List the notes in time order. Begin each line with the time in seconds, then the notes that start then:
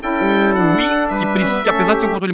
0.00 C#4 E4 A4 G5
0.55 D4 F#5
0.85 D4
1.08 G3 B4 E5
1.38 C#4
1.48 B3
1.64 A3 C#4 A4
1.91 G4